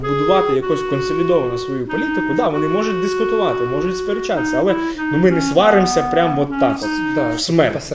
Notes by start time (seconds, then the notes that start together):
0.01 G#4
0.59 F#4
1.86 D#4
2.51 F#4
4.33 D#4
4.64 E4
4.94 D#4
5.27 C#4
5.56 B3
6.47 C#4
6.79 D#4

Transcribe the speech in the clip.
будувати якось консолідовану свою політику, да, вони можуть дискутувати, можуть сперечатися, але ну, ми не сваримося прямо от так. От. Да, в смерть,